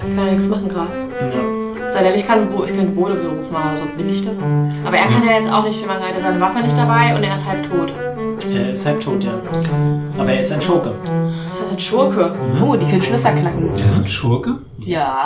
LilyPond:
\new Staff \with { instrumentName = "double bass" } { \time 4/4 \tempo 4 = 136 g2 c'8 b8 a4 | b4 c'4 g4 c'4 | d'4 g4 d4 a4~ | a2 d'4 d4~ |
d4 d'8 cis'8 b8 a8 g4 | a8 g8 fis8 e8 d4 g4 | fis4 e4 fis4 g4 | c4 d8 c8 d8 c,8 g,4 | }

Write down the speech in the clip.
Ich kann ja nichts machen gerade. Ja. Sei denn, ich kann, ich kann Vaudeville rufen, aber so will ich das. Aber er kann ja jetzt auch nicht viel machen, er hat ja seine Waffe nicht dabei und er ist halb tot. Er ist halb tot, ja. Aber er ist ein Schurke. Er ist ein Schurke. Oh, die können Schlösser knacken. Er ist ein Schurke? Ja.